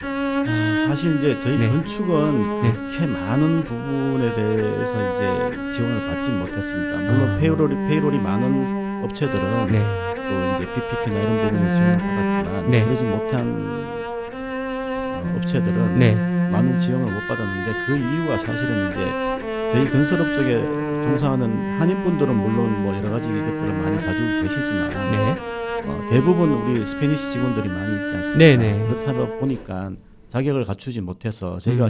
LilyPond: \new Staff \with { instrumentName = "cello" } { \time 4/4 \tempo 4 = 65 cis'8 dis'8 cis'4 gis4 cis'4 | ais4 b4 cis'4 d'4 | g2 c'8 ais8 c'8 ais8 | a8 f8 g8 a4 ais4 c'8~ |
c'8 f2 f'4 e'8 | d'8 c'8 a8 d'8. d8. g4~ | g4 dis4 dis'8 d'8 c'8 ais8 | gis4 cis'4 d'4 a4 | }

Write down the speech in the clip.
아, 사실 이제 저희 네. 건축은 그렇게 많은 부분에 대해서 이제 지원을 받지 못했습니다. 물론 아. 페이롤이 페이롤이 많은 업체들은 네. 또 이제 PPP나 이런 부분을 지원을 받았지만 네. 그러지 못한 어, 업체들은 네. 많은 지원을 못 받았는데 그 이유가 사실은 이제 저희 건설업 쪽에 종사하는 한인분들은 물론 뭐 여러 가지 것들을 많이 가지고 계시지만 네. 어, 대부분 우리 스페니시 직원들이 많이 있지 않습니까? 네네. 그렇다 보니까 자격을 갖추지 못해서 저희가 음.